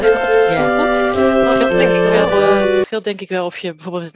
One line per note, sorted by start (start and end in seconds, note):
0.00 0.56 A3
0.00 0.56 A4
0.00 0.58 C5
0.00 1.14 F5
0.56 1.13 B3
0.56 1.70 G4
0.56 1.13 D5
1.13 1.69 C4
1.13 2.27 C5
1.13 1.71 E5
1.69 2.26 F3
1.69 2.27 A4
1.69 2.84 D5
2.27 2.84 G3
2.27 2.58 G4
2.27 2.84 B4
2.59 2.84 F#4